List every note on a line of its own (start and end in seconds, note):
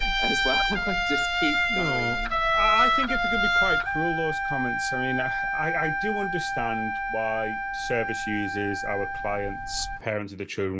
0.00 0.75 G5
0.75 2.29 F5
2.30 3.07 E5
3.07 3.84 F5
3.84 9.99 G5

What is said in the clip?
as well. Just keep going. No, I think if it can be quite cruel, those comments. I mean, I, I do understand why service users, our clients, parents of the children